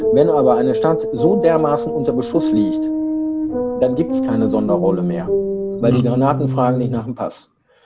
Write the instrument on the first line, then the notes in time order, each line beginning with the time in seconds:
tuba
0.00 A3
1.17 A#3
2.32 D#4
3.51 B3
4.08 C4
4.66 F3
5.26 G3
5.80 C3